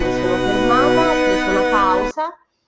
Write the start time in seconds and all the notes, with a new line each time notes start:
0.00 B2 D#4 B4 F#5
1.05 B3